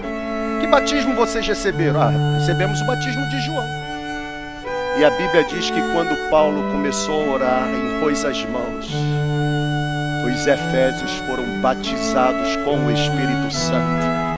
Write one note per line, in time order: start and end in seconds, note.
0.00 1.71 A3
0.00 1.69 C#4
0.00 4.63 A4
0.00 1.70 E5
1.69 3.80 D3
1.69 7.18 D4
1.69 4.66 F#5
3.80 4.64 D4
4.63 5.50 B3
4.63 5.48 B4
4.63 5.49 G5
5.48 6.34 A3
5.48 6.32 F#4
5.48 6.33 F#5
6.35 7.19 G3
6.35 7.20 B4
6.35 8.89 E5
7.20 8.88 A3
7.20 8.89 C#4
7.20 13.94 A4
8.88 10.56 D3
8.88 11.83 D4
8.88 11.84 F#5
10.56 10.98 E3
11.00 11.42 F#3
11.42 11.82 G3
11.82 12.67 A3
11.82 12.67 C#4
11.82 12.70 E5
12.70 13.56 D3
12.70 13.10 D4
12.70 13.53 F#5
13.10 13.52 C#4
13.52 14.36 E3
13.52 14.36 B3
13.52 14.36 E5
13.94 14.36 G#4